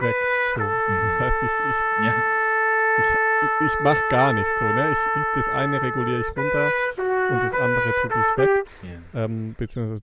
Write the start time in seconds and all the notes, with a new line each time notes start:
0.00 B4
0.58 A4
6.36 B4
6.98 F#4
7.52 B4
8.10 A4
8.37 G4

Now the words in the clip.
weg. So. Mhm. Das heißt, ich, ich, ja. ich, ich mache gar nichts so, ne? Ich, ich, das eine reguliere ich runter und das andere drücke ich weg. Ja. Ähm, beziehungsweise